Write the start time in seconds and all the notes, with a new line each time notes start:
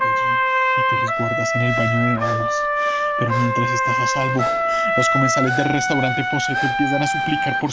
0.00 C5
1.07 E5
2.20 D5
3.29 C5
4.38 E5
5.46 F#5
6.54 G5